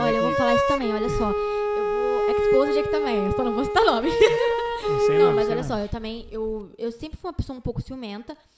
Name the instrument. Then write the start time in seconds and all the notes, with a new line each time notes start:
violin
0.00 C#5
0.81 G#4
4.01 A#4
4.81 G#4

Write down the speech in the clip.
olha, eu vou falar isso também, olha só. Eu vou expose aqui também, eu só não vou citar nome. Não sei Não, não, mas olha não. só, eu também, eu, eu sempre fui uma pessoa um pouco ciumenta,